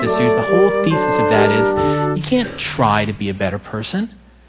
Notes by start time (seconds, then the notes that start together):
0.00 F#3 A4 D5
0.06 A3
0.46 G3 A#4
0.89 F#3 D4 A4 C5
1.31 G3 A#4
1.55 G4
1.75 D3 A4
1.98 F#4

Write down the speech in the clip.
this series. The whole thesis of that is you can't try to be a better person.